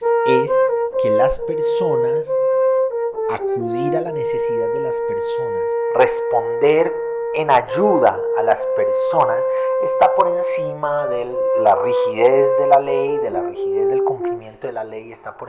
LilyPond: \new Staff \with { instrumentName = "horn" } { \time 4/4 \tempo 4 = 133 ais'4 c''8 ais'8 c''4 ais'4~ | ais'4 c''4. ais'8 a'8 g'8 | f'4 ais'2.~ | ais'1~ |
ais'4 c''4 ais'4 c''4~ | c''1 | d''4 c''4 b'4 c''4~ | c''8 b'8 a'8 f'8 g'4. f'8 | }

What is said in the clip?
es que las personas, acudir a la necesidad de las personas, responder en ayuda a las personas está por encima de la rigidez de la ley, de la rigidez del cumplimiento de la ley, está por